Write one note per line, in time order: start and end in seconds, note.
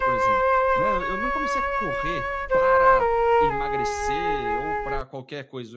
0.00 0.99 C5
0.99 2.49 C#5
2.49 2.99 C5
2.99 3.49 A#4
3.49 4.99 G#4